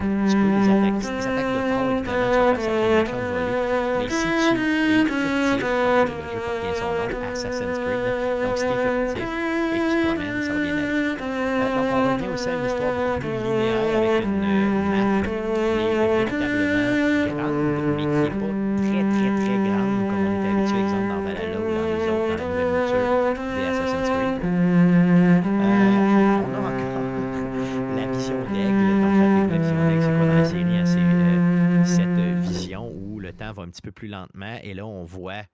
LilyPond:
\new Staff \with { instrumentName = "cello" } { \time 4/4 \tempo 4 = 59 g4 c'4 b8 a8 b4 | e'8 dis'8 cis'8 b8 ais4 b4~ | b4 e'4 d'4 c'4 | b4 a4 g4 a4 |
d'4 d4 g2~ | g4 a4 b4 c'4 | f4 g4 c2 | g4 e4 f2 | }